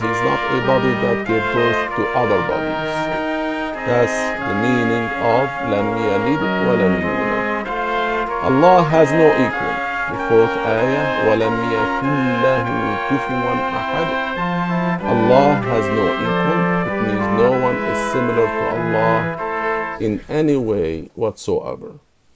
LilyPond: <<
  \new Staff \with { instrumentName = "trumpet" } { \time 4/4 \tempo 4 = 96 d''4 dis''4 f''8 dis''8 d''4 | g''2 dis''4 f''4~ | f''2~ f''16 dis''4.~ dis''16~ | dis''16 f''4 cis''4 dis''4 f''8.~ |
f''16 g''4 gis''4 ais''4 gis''8.~ | gis''16 g''2~ g''8. a''4 | g''8 f''8 e''4 d''2 | e''4 c''4 b'4 c''4 | }
  \new Staff \with { instrumentName = "oboe" } { \time 4/4 ais'2 c''4 ais'4~ | ais'2 gis'2~ | gis'4~ gis'16 ais'2 gis'8.~ | gis'16 c''4 ais'4 gis'4.~ gis'16~ |
gis'16 ais'4 c''4 ais'4 c''8.~ | c''16 cis''4 c''2~ c''8. | b'4 c''2 b'8 a'8 | b'4. a'8 gis'4 a'4 | }
  \new Staff \with { instrumentName = "trombone" } { \time 4/4 f'4 g'4 f'2 | dis'2. cis'4~ | cis'2.~ cis'16 c'8.~ | c'16 f'2 dis'4 cis'8.~ |
cis'4~ cis'16 dis'4 f'4.~ f'16~ | f'2 e'4 f'8 e'8 | d'4 g'4 a'4 g'8 f'8 | e'1 | }
  \new Staff \with { instrumentName = "cello" } { \time 4/4 ais4 g4 a4 ais4 | dis4 dis'4 c'4 cis'4~ | cis'4~ cis'16 ais4 fis4 gis8.~ | gis16 a4 ais4 c'4 cis'8.~ |
cis'16 ais4 c'4 cis'4 c'8.~ | c'16 ais4 c'4.~ c'16 f4 | g4 c'4 f4 g4 | gis4 a4 e4 a4 | }
>>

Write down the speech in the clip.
He's not a body that gave birth to other bodies. That's the meaning of lam yalid wa lam yulad. Allah has no equal. The fourth ayah ولم يكن له كفوا أحد Allah has no equal. It means no one is similar to Allah in any way whatsoever.